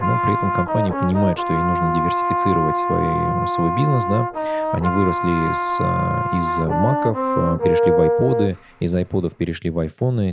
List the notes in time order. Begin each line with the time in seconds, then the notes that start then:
0.00 F4
0.67 D#4
0.91 C#4
1.13 D#4
1.36 F4
4.34 D#4
4.83 F4
6.69 D4
7.13 C4
7.58 A#3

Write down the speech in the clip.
Но при этом компания понимает, что ей нужно диверсифицировать свой, свой бизнес. Да? Они выросли из, а, из маков, а, перешли в айподы, из айподов перешли в айфоны,